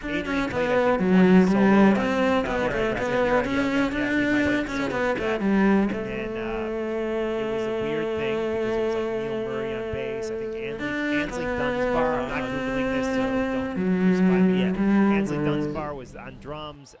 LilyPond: \new Staff \with { instrumentName = "cello" } { \time 4/4 \tempo 4 = 122 d'8 cis'8 b4 fis4 g4 | c'4 b8 a8 b4 cis'4 | d'4. cis'8 b8 a8 g4 | a1~ |
a1~ | a2 d'4 b4~ | b4 c'2. | fis2 g4 d4 | }